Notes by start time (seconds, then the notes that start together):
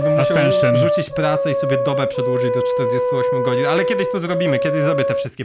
0.00 D5
1.09 C#5
2.13 B4
4.24 C#5